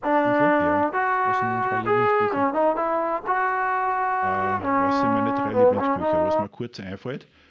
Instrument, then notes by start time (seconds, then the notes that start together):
trombone
0.03 D4
0.92 F#4
1.86 G#4
2.31 C#4
2.53 D#4
2.76 E4
3.26 F#4
4.62 C#4
5.52 B3
5.79 C#4
5.99 D#4